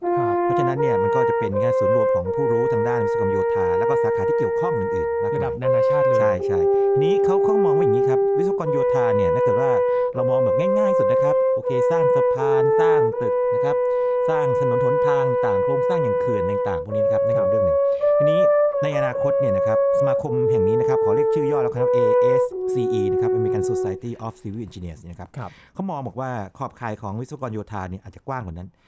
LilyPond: \new Staff \with { instrumentName = "horn" } { \time 4/4 \tempo 4 = 80 f'4 ais'4 c''4 ais'4~ | ais'2.~ ais'8 c''8~ | c''8 g'2. b'8~ | b'4. c''2 b'8~ |
b'8 a'4 b'2~ b'8~ | b'2~ b'8 cis''4. | d''4 cis''16 d''16 cis''4. a'4~ | a'4 b'4 fis'2 | }